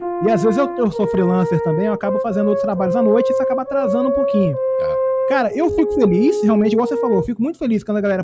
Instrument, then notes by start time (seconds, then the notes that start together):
horn
0.00 F4
0.92 A#4
2.02 C5
2.27 C#5
2.74 C5
3.64 C#5
4.52 C5
5.47 G#4
6.81 A#4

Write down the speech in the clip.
E às vezes eu, eu sou freelancer também, eu acabo fazendo outros trabalhos à noite e isso acaba atrasando um pouquinho. Ah, Cara, eu fico feliz, realmente, igual você falou, eu fico muito feliz quando a galera,